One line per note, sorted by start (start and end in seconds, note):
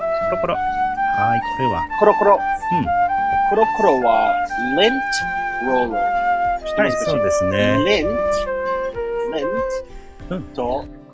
0.00 0.47 E5
0.52 0.96 F#5
0.96 1.41 G5
1.41 1.88 A#5
1.89 2.35 A5
2.36 2.60 G5
2.60 2.84 A5
2.85 3.08 F5
3.08 3.55 G5
3.55 4.01 A5
4.01 4.48 F5
4.48 5.89 G5
5.89 6.60 F5
6.61 7.05 D#5
7.05 7.51 D5
7.51 7.98 C5
8.01 8.45 D5
8.45 8.92 C5
8.93 9.39 A#4
9.39 9.86 C5